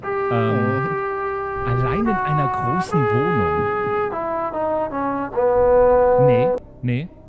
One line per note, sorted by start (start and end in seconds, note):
0.03 2.05 G4
2.05 2.87 F#4
2.91 4.11 G#4
4.11 4.52 E4
4.52 4.90 D#4
4.90 5.31 C#4
5.35 6.58 B3